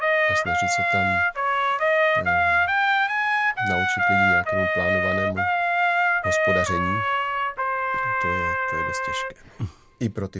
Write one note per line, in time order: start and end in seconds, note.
0.00 0.44 D#5
0.45 1.34 F5
1.35 1.79 C#5
1.79 2.23 D#5
2.25 2.67 F5
2.67 3.08 G5
3.08 3.53 G#5
3.56 3.98 F#5
3.98 4.43 F5
4.45 5.34 D#5
5.36 6.23 F5
6.23 6.65 D#5
6.65 7.54 C#5
7.57 9.35 C5